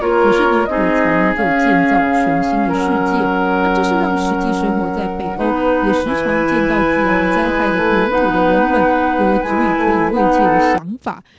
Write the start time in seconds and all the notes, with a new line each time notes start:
0.00 A#3 F4 A#4 C#5
0.65 C4 D#4 G#4 D#5
1.35 C#4 F5
2.00 C#3
2.68 F#3 A#4 F#5
5.36 B3 D#4 B4
6.03 E3 E4 G#5
7.06 F#3
7.42 G#3
7.76 A3
8.09 B3 D#4 F#5
9.42 G#3 E4 G#5
9.77 A3
10.10 B3 D#4 F#5
10.43 A4